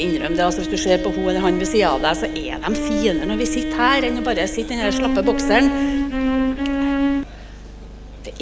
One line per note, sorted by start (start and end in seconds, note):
0.01 2.68 D#4
2.68 3.09 D4
3.09 4.76 D#4
4.80 5.23 C4
5.23 6.10 C#4
6.10 6.54 C4
6.57 7.23 C#4